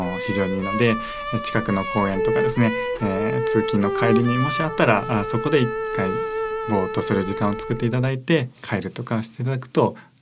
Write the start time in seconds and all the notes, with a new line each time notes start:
0.01 B4
0.62 C#5
0.85 D5
1.68 C#5
2.14 A4
2.55 B4
2.99 A4
3.81 G4
4.24 D5
4.65 A4